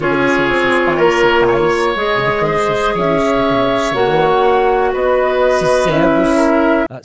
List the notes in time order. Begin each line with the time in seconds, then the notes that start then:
0.00 C#4 F4 G#4 C#5
0.49 C4
0.97 A#3 A#4
1.47 C#5
1.95 G#3 G#4 D#5
2.46 C5
2.94 C#4 C#5 E5
3.93 A#3 F#4 F#5
4.92 B3 B4 D#5
5.87 C#4 E4 E5
6.36 A#4